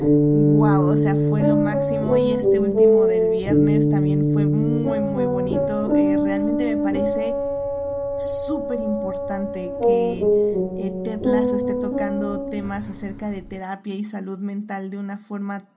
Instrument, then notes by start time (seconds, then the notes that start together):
tuba
0.00 D3
1.39 D4
1.69 C#4
2.08 B3
2.42 G3
2.74 A3
3.47 D3
4.83 C#4
5.15 B3
5.51 C#4
5.89 D4
6.93 C#4
9.80 A#3
10.19 G#3
10.52 F#3
11.23 B3
11.91 C#4